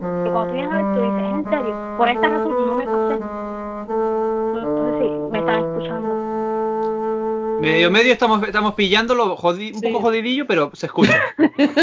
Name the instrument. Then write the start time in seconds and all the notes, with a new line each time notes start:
bassoon
0.00 F3
0.70 G3
1.44 G#3
2.12 A3
2.47 B3
2.84 A3
3.18 G#3
3.86 A3
4.61 D3
5.30 E3
6.00 A3